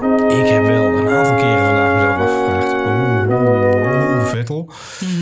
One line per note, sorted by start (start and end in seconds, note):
0.00 1.08 C4
0.00 1.08 D#4
0.00 2.15 G#4
0.00 1.09 D#5
1.08 2.16 C#4
1.08 3.26 C#4
1.08 2.17 F5
2.15 3.25 A#3
2.15 4.33 F#4
2.15 3.26 F#5
3.26 3.81 B3
3.26 4.34 B3
3.26 4.34 D#5
3.83 4.34 C#4